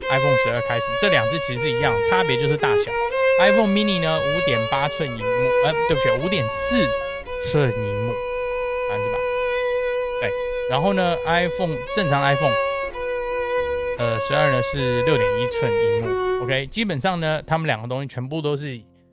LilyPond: \new Staff \with { instrumentName = "violin" } { \time 4/4 \tempo 4 = 116 c''4 cis''2 ais'4~ | ais'4 gis'8 ais'8 c''4 cis''4~ | cis''2 b'4 ais'8 c''8 | cis''2 b'2~ |
b'1~ | b'2. cis''4~ | cis''4 b'2 cis''4~ | cis''8 b'4. ais'4 fis'4 | }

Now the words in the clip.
iPhone 十二开始，这两只其实是一样，差别就是大小。iPhone Mini 呢，五点八寸萤幕，呃，对不起，五点四 寸萤幕，好像是吧？对。然后呢，iPhone 正常 iPhone，呃，十二呢是六点一寸荧幕。OK，基本上呢，它们两个东西全部都是